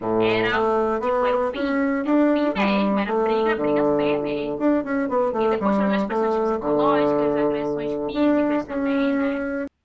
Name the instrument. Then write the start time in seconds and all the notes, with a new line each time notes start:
bassoon
0.00 A2
0.51 A3
1.00 B3
1.54 C#4
2.05 D4
2.55 G3
3.06 A3
3.56 D3
4.58 D4
4.84 C#4
5.08 B3
5.32 A3
5.59 G3
6.08 A3
6.60 D3
8.13 D4
8.68 C#4